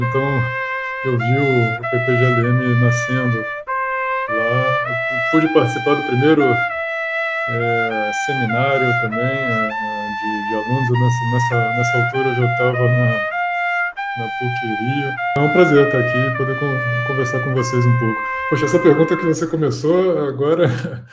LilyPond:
\new Staff \with { instrumentName = "trumpet" } { \time 4/4 \tempo 4 = 99 c''2 f''4 e''4 | d''2 c''4 d''4 | e''4 g''4. f''8 e''4~ | e''8 f''8 g''4 f''4 e''4 |
a''2 ais''4 f''4 | g''8 f''8 dis''4 f''4 g''4~ | g''4 f''4 dis''4 d''4~ | d''4 c''2. | }